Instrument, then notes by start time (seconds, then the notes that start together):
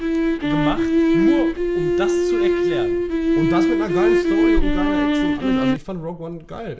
viola
0.00 E4
0.41 D4
0.76 E4
1.56 F4
3.09 E4
3.88 F4
4.24 E4
4.61 D4
5.41 C4